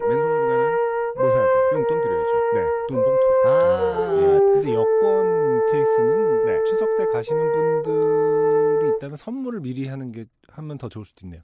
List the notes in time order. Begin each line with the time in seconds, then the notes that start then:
0.00 A#4
1.16 C5
1.74 A#4
2.93 C5
3.78 A#4
3.95 A4
4.07 G4
4.64 A4
7.27 A#4
7.84 A4